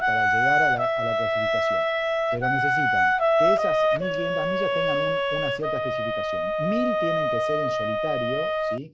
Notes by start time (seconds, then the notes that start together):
0.00 F#5
0.77 E5
2.40 F#5
3.19 E5
3.57 D#5
4.00 C#5
5.60 D#5